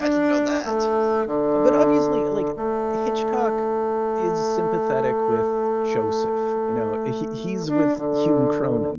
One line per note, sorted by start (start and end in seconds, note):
0.00 0.62 D4
0.65 1.26 A3
1.26 2.54 D3
2.56 7.67 A3
7.67 7.97 D4
7.97 8.93 D3